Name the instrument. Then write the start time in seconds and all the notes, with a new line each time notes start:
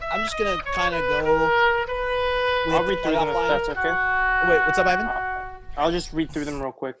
oboe
0.00 E5
0.31 D#5
0.65 C#5
0.91 B4
1.24 A#4
1.87 B4
3.12 A#4
3.74 F#4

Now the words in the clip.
I'm just gonna kind of go. With I'll read through them line. if that's okay. Wait, what's up, Ivan? Uh, I'll just read through them real quick.